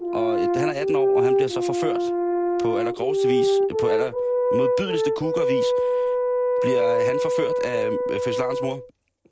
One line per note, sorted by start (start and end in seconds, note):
0.00 0.74 F4
0.76 1.48 G4
1.48 2.97 F4
2.97 3.71 G4
3.71 4.08 A4
4.12 4.85 B4
4.85 5.21 A4
5.21 8.90 B4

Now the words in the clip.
Og øh, han er 18 år, og han bliver så forført på allergroveste vis, på aller modbydeligste kugervis, bliver han forført af øh, fødselarens mor,